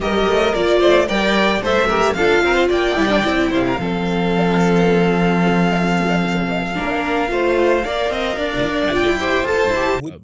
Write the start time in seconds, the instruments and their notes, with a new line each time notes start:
0.00 cello G3, viola G4, violin A#4 D#5
0.27 cello A3
0.54 cello A#3, viola F4, violin D5
0.78 cello A3, violin C5
1.07 cello G3, viola A#4, violin D5 G5
1.61 cello A3, viola A4, violin C5 E5
1.87 viola G4, violin A#4
2.13 cello D4, viola F4, violin A4 F5
2.42 cello C4, violin A#4
2.54 violin C5
2.68 cello A#3, violin D5 G5
2.96 cello G3, viola E4
3.08 viola D4
3.23 cello C4, viola E4
3.49 cello C3, violin C5 F5
3.66 violin A#4
3.79 cello F3, viola C4, violin A4
6.74 cello A#3, viola D4, violin A#4
7.28 cello A3, viola F4, violin C5
7.85 cello A#3, viola A#4, violin D5
8.09 cello C4, violin D#5
8.37 cello D4, violin D5
8.90 viola F4, violin G5
9.05 cello E4
9.19 viola G4, violin C5
9.44 cello F4, viola A4, violin A5
9.69 cello E4, viola G4